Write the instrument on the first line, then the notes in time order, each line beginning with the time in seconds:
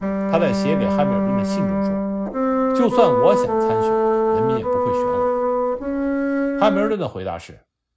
bassoon
0.01 G3
2.31 C4
2.88 B3
3.46 A3
4.61 B3
5.79 C#4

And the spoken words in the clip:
他在写给汉密尔顿的信中说：“就算我想参选。”人民也不会选我。汉密尔顿的回答是